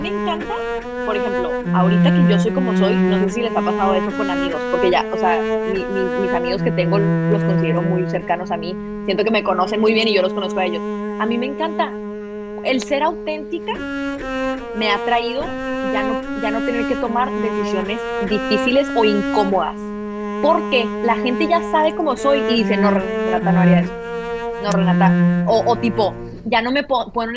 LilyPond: \new Staff \with { instrumentName = "cello" } { \time 4/4 \tempo 4 = 73 gis8 ais8 b4 f4 fis4 | gis4 cis'8 b8 a4 b4 | e2 gis2~ | gis1~ |
gis8. cis'8 c'8 ais4 c'4 cis'16~ | cis'8. gis4 ais8 c'8 cis'4 gis16~ | gis2. a8 g8 | a8 f8 ais4 f4 ais,4 | }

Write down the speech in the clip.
me encanta por ejemplo, ahorita que yo soy como soy, no sé si les ha pasado eso con amigos, porque ya, o sea, mis amigos que tengo los considero muy cercanos a mí, siento que me conocen muy bien y yo los conozco a ellos. A mí me encanta el ser auténtica, me ha traído ya no, ya no tener que tomar decisiones difíciles o incómodas, porque la gente ya sabe cómo soy y dice, no, Renata no haría eso. No, Renata, o, o tipo, ya no me ponen